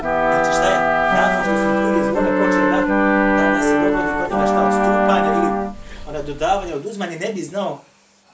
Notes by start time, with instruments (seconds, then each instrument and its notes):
0.00 bassoon E3, clarinet B3, oboe G4, flute E5
1.10 bassoon F#3
1.43 bassoon G3, clarinet E4, flute B4
2.13 bassoon F#3, clarinet D4, oboe A4, flute C5
2.85 bassoon G3, oboe G4, flute B4
3.57 bassoon D3, flute A4
3.92 oboe F#4
4.29 bassoon G3, clarinet A#3, oboe D4, flute G4